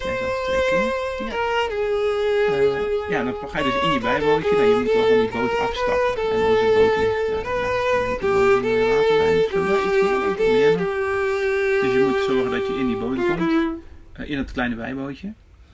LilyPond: \new Staff \with { instrumentName = "violin" } { \time 4/4 \tempo 4 = 139 c''2. ais'4 | gis'1~ | gis'16 cis''4 b'8 a'8 gis'4 a'8.~ | a'16 ais'4 b'4 a'4.~ a'16~ |
a'4~ a'16 b'4.~ b'16 g'4 | a'2 g'2 | a'4 g'2.~ | g'2~ g'8 f'8 e'4 | }